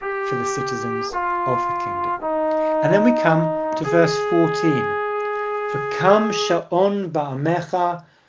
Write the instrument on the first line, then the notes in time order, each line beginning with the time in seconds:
trombone
0.01 G4
1.12 F4
2.20 D#4
3.84 G#4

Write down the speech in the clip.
for the citizens of the kingdom. And then we come to verse 14. וקם שעון בעמך